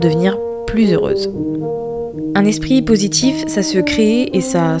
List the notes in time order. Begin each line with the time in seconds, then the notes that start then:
0.00 A#3
0.81 G#3
1.06 G3
1.35 D#3
1.60 A#3
2.13 D#3
3.22 D#4
3.76 D4
4.32 C4